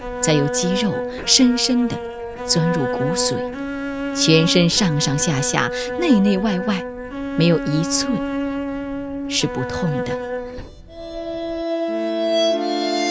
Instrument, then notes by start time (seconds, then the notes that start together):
cello
0.00 B3
1.22 A#3
2.37 B3
3.53 C#4
4.75 B3
7.10 C#4
9.40 B3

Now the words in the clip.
再由肌肉深深的。钻入骨髓，全身上上下下、内内外外，没有一寸是不痛的。